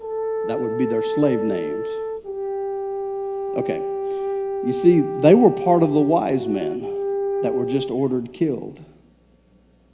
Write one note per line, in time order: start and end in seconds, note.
0.00 2.24 A4
2.24 6.20 G4
6.26 6.80 F#4
6.80 7.93 G4